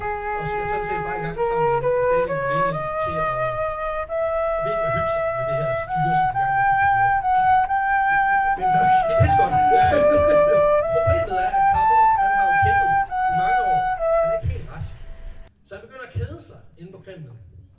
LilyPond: \new Staff \with { instrumentName = "flute" } { \time 4/4 \tempo 4 = 133 gis'2. ais'4 | b'4 cis''4 dis''2~ | dis''4 e''2.~ | e''4 fis''4 g''2 |
fis''4 g''2 fis''4 | e''8 g''8 fis''4 d''2 | e''4 fis''8 g''8 a''4 g''4~ | g''4 fis''2 e''4 | }